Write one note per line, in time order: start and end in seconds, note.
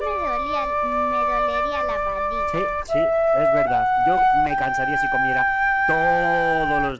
0.00 2.84 D5
2.88 3.66 E5
3.66 4.47 F#5
4.48 6.91 G5